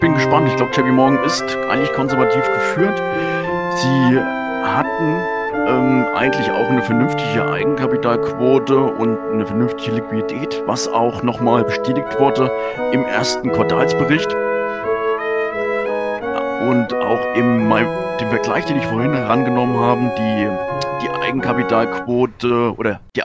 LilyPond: <<
  \new Staff \with { instrumentName = "trumpet" } { \time 4/4 \tempo 4 = 87 c''4. d''8 e''4 f''4 | g''4 a''4 g''4 a''4 | f''4 g''4 f''4 e''4~ | e''1~ |
e''4. fis''2 e''8~ | e''8 b'4 cis''8 dis''8 e''8 gis''8 fis''8~ | fis''8 dis''4 gis''2 fis''8 | gis''2. fis''4 | }
  \new Staff \with { instrumentName = "horn" } { \time 4/4 g'4 a'8 b'8 c''2~ | c''2~ c''8 ais'8 a'4~ | a'4 ais'4 a'2~ | a'1~ |
a'8 b'4 cis''4 b'8 fis'8 gis'8~ | gis'8 b'4 a'4 b'4 cis''8~ | cis''8 b'2~ b'8 cis''8 dis''8 | cis''8 b'8 cis''4. b'8 ais'4 | }
  \new Staff \with { instrumentName = "trombone" } { \time 4/4 dis'4 f'4 g'4 a'4 | g'4 f'4 e'2 | d'2. cis'4~ | cis'1~ |
cis'8 e'2 dis'4 b8~ | b8 e'2~ e'8 dis'8 cis'8~ | cis'8 fis'4 e'2 fis'8~ | fis'2 f'4 cis'4 | }
  \new Staff \with { instrumentName = "tuba" } { \time 4/4 c4 c'4. ais8 a8 g8 | f8 e8 f4 c'4 cis'4 | d'4 g4 d4 a4~ | a1~ |
a8 gis4 a4 b4 e8~ | e8 gis4 a4 gis4 ais8~ | ais8 b4 e8 fis8 gis8 e8 b8 | ais8 gis8 cis'4 cis4 fis4 | }
>>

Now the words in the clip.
bin gespannt. Ich glaube, JP Morgan ist eigentlich konservativ geführt. Sie hatten ähm, eigentlich auch eine vernünftige Eigenkapitalquote und eine vernünftige Liquidität, was auch nochmal bestätigt wurde im ersten Quartalsbericht. Und auch im dem Vergleich, den ich vorhin herangenommen habe, die, die Eigenkapitalquote oder die